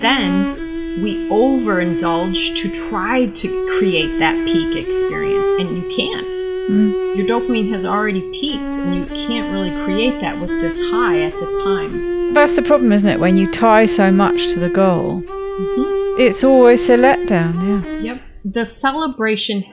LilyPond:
\new Staff \with { instrumentName = "viola" } { \time 4/4 \tempo 4 = 106 cis'4 e'2.~ | e'2 fis'4 e'4~ | e'8 fis'8 g'4 fis'2~ | fis'2. cis'4 |
d'2~ d'8 e'8 f'4 | g'4 f'2 e'4 | f'2. g'4~ | g'4 f'2 g'8 dis'8 | }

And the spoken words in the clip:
then we overindulge to try to create that peak experience, and you can't. Mm. Your dopamine has already peaked, and you can't really create that with this high at the time. That's the problem, isn't it? When you tie so much to the goal, mm-hmm. it's always a letdown, yeah. Yep. The celebration